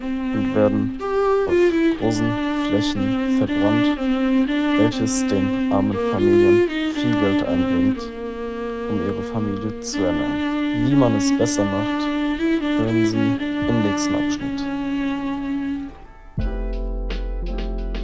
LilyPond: \new Staff \with { instrumentName = "viola" } { \time 4/4 \tempo 4 = 121 c'2 g'4 f'8 e'8 | d'2 c'4 d'4 | c'4 d'4 c'2 | ais8 f'4 dis'8 d'4 c'4 |
ais1 | d'2 cis'4 d'4~ | d'4 e'8 d'8 e'8 cis'8 d'4~ | d'4 cis'2. | }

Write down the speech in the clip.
und werden auf großen Flächen verbrannt, welches den armen Familien viel Geld einbringt, um ihre Familie zu ernähren. Wie man es besser macht, hören Sie im nächsten Abschnitt.